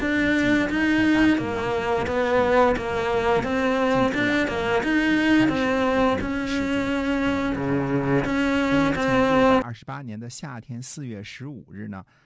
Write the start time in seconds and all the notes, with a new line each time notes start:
0.00 D4
0.69 D#4
1.37 A#3
2.06 B3
2.76 A#3
3.43 C4
4.14 D4
4.47 A#3
4.83 D#4
5.48 C4
6.21 C#4
7.55 C#3
8.24 C#4
8.95 C4